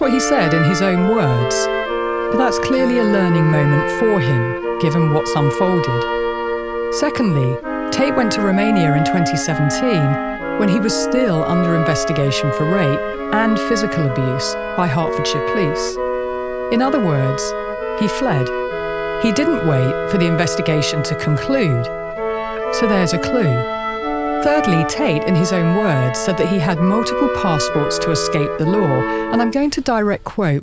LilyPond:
<<
  \new Staff \with { instrumentName = "flute" } { \time 4/4 \tempo 4 = 65 f''4. e''8 d''4 c''4~ | c''4 d''2.~ | d''16 dis''4 f''4 dis''4 cis''8 dis''16~ | dis''16 e''4 dis''4 e''4.~ e''16~ |
e''4~ e''16 dis''2~ dis''8.~ | dis''16 e''2.~ e''8.~ | e''2 fis''4 e''4~ | e''4 d''2 cis''4 | }
  \new Staff \with { instrumentName = "oboe" } { \time 4/4 d''4 c''4. ais'8 a'4~ | a'4 ais'2.~ | ais'16 gis'2.~ gis'8.~ | gis'16 cis''4 c''4 cis''4 b'8.~ |
b'16 cis''4 b'2~ b'8.~ | b'1 | cis''8 d''8 e''4. d''8 cis''4~ | cis''4 b'2 a'4 | }
  \new Staff \with { instrumentName = "clarinet" } { \time 4/4 a'4. g'8 f'2~ | f'1~ | f'16 dis'4 cis'4 c'4 cis'8.~ | cis'16 gis'2.~ gis'8.~ |
gis'16 fis'2 gis'4 a'8 fis'16~ | fis'16 gis'2.~ gis'8. | a'1~ | a'4 fis'4 gis'4 e'4 | }
  \new Staff \with { instrumentName = "bassoon" } { \time 4/4 d'4 a4 ais4 f4~ | f4 ais2.~ | ais16 c'4 cis'4 gis4 e8 dis16~ | dis16 cis4 gis4 cis'4 gis8.~ |
gis16 ais4 b4 gis4 b8.~ | b16 e2.~ e8. | a8 b8 cis'8 a8 d'4 a4~ | a4 b4 e4 a4 | }
>>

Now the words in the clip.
what he said in his own words. But that's clearly a learning moment for him, given what's unfolded. Secondly, Tate went to Romania in 2017 when he was still under investigation for rape and physical abuse by Hertfordshire police. In other words, he fled. He didn't wait for the investigation to conclude. So there's a clue. Thirdly, Tate, in his own words, said that he had multiple passports to escape the law, and I'm going to direct quote